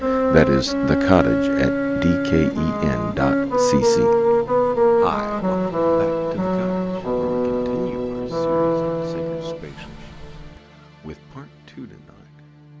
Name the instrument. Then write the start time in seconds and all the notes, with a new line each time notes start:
bassoon
0.00 C4
0.65 C#4
2.54 G#3
3.14 C#4
3.50 B3
3.80 A#3
4.47 B3
4.75 A#3
5.10 G#3
5.41 F#3
5.70 E3
6.36 F#3
7.02 B2
8.29 E3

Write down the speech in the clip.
That is the cottage at dken.cc. Hi, to the cottage, where we continue our series on sacred spaces. With part two tonight,